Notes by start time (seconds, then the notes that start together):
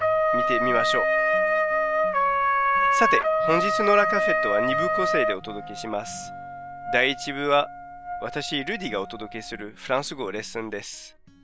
0.00 D#5
2.13 C#5
3.23 D#5
5.36 F5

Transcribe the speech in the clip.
見てみましょう。さて、本日のラカフェットは2部構成でお届けします。第1部は 私、ルディがお届けするフランス語レッスンです。